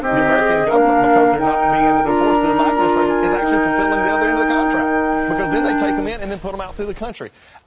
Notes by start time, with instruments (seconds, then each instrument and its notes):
0.00 bassoon C4, clarinet D#4, oboe G4, flute D#5
0.37 clarinet G#4
0.68 bassoon A#3, clarinet D4, oboe A#4, flute F5
1.37 clarinet D#4, bassoon D#4, flute G5
2.04 bassoon D4, clarinet F4, flute A#5
2.39 clarinet D#4
2.75 clarinet F4
3.08 flute G#5
3.38 bassoon D#4, clarinet D#4, flute G5
4.75 bassoon D#3
5.43 clarinet D4